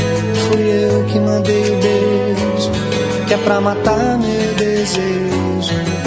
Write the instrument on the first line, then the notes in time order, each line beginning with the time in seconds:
horn
0.00 B4
0.22 A4
0.67 B4
1.09 C#5
1.51 B4
2.35 C#5
2.82 B4
3.27 A#4
3.71 G#4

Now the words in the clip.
Fui eu que mandei o beijo, que é pra matar meu desejo.